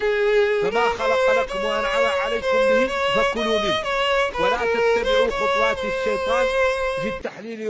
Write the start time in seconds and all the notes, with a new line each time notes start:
0.00 G#4
0.71 A#4
0.98 C5
1.47 C#5
2.41 C5
2.87 C#5
3.36 D#5
3.83 C#5
4.33 B4
4.58 A#4
5.03 C5
5.30 C#5
5.75 C5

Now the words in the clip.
فما خلق لكم وأنعم عليكم به فكلوا منه. ولا تتبعوا خطوات الشيطان في التحليل